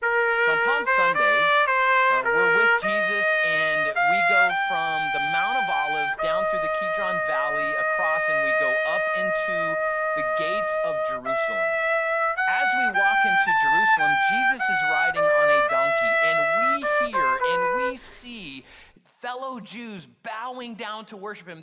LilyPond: \new Staff \with { instrumentName = "trumpet" } { \time 4/4 \tempo 4 = 107 ais'4. c''8 d''4 c''4 | ais'4 dis''2 f''4 | g''2. dis''4~ | dis''1~ |
dis''1 | e''2 fis''4 g''4 | a''4 g''4 fis''4 d''4 | e''2 d''8 c''8 b'4 | }